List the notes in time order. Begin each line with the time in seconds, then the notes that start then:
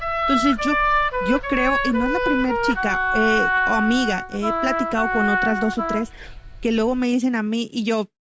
0.00 E5
0.58 D5
1.11 B4
1.42 C#5
1.93 B4
2.48 A#4
2.74 F#4
4.41 E4
4.95 F#4
5.76 E4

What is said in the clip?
Entonces yo, yo creo, y no es la primera chica eh, o amiga, he platicado con otras dos o tres que luego me dicen a mí y yo,